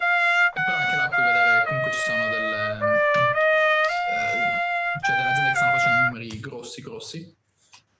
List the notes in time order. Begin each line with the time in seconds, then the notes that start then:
0.00 F5
0.55 F#5
1.11 F5
1.65 D#5
2.80 D5
3.33 D#5
3.88 F5
5.02 G5
5.54 F5